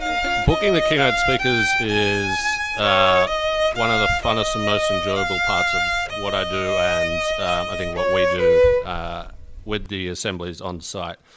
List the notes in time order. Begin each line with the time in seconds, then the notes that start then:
0.00 F5
0.49 D#5
0.96 F5
1.38 G5
1.88 G#5
2.82 C#5
3.27 D#5
3.75 F5
4.22 D#5
5.15 F5
6.09 D#5
7.96 C#5
8.38 B4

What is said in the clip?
Booking the keynote speakers is uh, one of the funnest and most enjoyable parts of what I do, and um, I think what we do uh, with the assemblies on site.